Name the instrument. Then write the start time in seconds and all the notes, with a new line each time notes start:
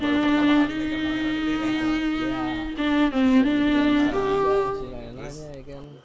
viola
0.00 D4
0.68 D#4
2.77 D4
3.11 C4
3.44 D4
4.12 G4